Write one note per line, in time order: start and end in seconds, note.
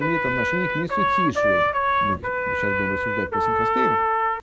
0.00 0.88 B4
0.89 1.33 C#5
1.35 1.73 D5
1.73 2.17 C#5
2.22 3.31 B4
3.31 4.40 A4